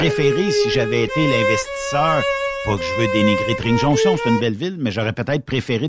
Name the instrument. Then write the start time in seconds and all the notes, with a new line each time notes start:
violin
0.00 G#4
1.08 C5
1.64 C#5
2.76 C5
3.62 A#4
3.92 A4
4.16 A#4